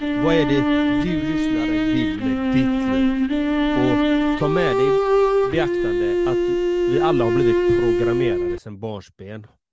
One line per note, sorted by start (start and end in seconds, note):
0.00 1.06 D4
1.06 2.17 D#4
2.19 3.29 C4
3.29 4.40 D4
4.40 5.51 G4
5.53 8.58 F4